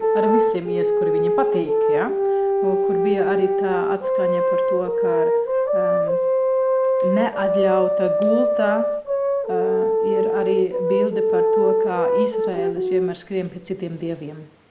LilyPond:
\new Staff \with { instrumentName = "horn" } { \time 4/4 \tempo 4 = 146 a'4. gis'2~ gis'8 | a'4 g'2.~ | g'4.~ g'16 c''2 ais'16~ | ais'4~ ais'16 c''8 d''4 c''4~ c''16~ |
c''4.~ c''16 d''2~ d''16~ | d''2 cis''4 a'4~ | a'2 b'4 a'4~ | a'4 b'4 a'8 g'8 fis'4 | }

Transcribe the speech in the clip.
ar visiem ies, kuri viņiem patīk. Ja? Kur bija arī tā atskaņa par to, ka um, neatļauta gulta Uh, ir arī bilde par to, kā Izraēlis vienmēr skrien pie citiem dieviem.